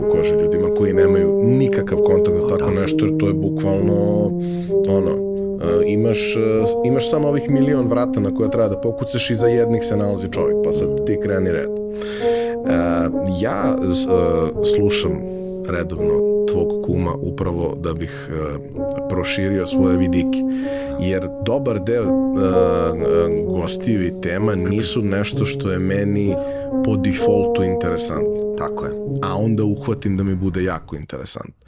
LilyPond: \new Staff \with { instrumentName = "tuba" } { \time 4/4 \tempo 4 = 64 gis4 g4 gis4 dis4 | f4 g4 gis4 ais4 | c'4 cis'4 ais4 gis4~ | gis4 ais8 c'8 cis'8 c'8 ais8 gis8 |
fis4 gis4 cis2 | cis'4 c'4 cis'4. c'8 | ais8 gis8 fis4 gis4 cis4 | cis'8 c'8 ais4 gis4 cis4 | }